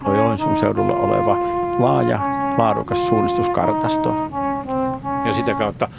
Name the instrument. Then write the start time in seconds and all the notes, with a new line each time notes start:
saxophone
0.01 C#4
0.37 D#4
0.72 F4
2.13 C#4
2.85 F4
3.58 D#4
4.29 C#4
4.64 C4
4.99 C#4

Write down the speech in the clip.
Joensuun seudulla oleva laaja laadukas suunnistuskartasto. Ja sitä kautta